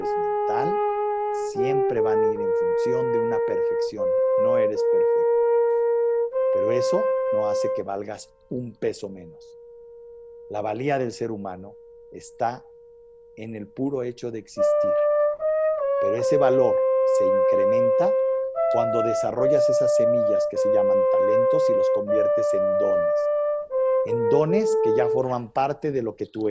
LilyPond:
\new Staff \with { instrumentName = "horn" } { \time 4/4 \tempo 4 = 76 gis'2 g'8 a'8 ais'4~ | ais'4 c''4 ais'2 | c''2 ais'2~ | ais'1~ |
ais'2~ ais'8 d''4 dis''8 | cis''8 c''2. e''8~ | e''8 d''4. c''2 | d''2 c''8 ais'8 a'4 | }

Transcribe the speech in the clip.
es mental siempre van a ir en función de una perfección. No eres perfecto. Pero eso no hace que valgas un peso menos. La valía del ser humano está en el puro hecho de existir. Pero ese valor se incrementa cuando desarrollas esas semillas que se llaman talentos y los conviertes en dones. En dones que ya forman parte de lo que tú